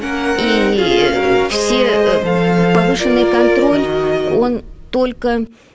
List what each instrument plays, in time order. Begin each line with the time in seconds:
0.00 cello A#3, viola C#4, violin A#4 F#5
0.35 cello C4, viola D#4
0.75 cello C#4, viola F4, violin G#4 F5
1.12 viola F#4, violin A#4
1.49 cello G#3, viola G#4, violin C5 D#5
2.22 cello F3, viola A4, violin F5
2.96 cello A#3, viola F4, violin A#4 D5
3.70 cello D#3, viola F#4, violin D#5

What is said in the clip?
И э, все э, повышенный контроль, он только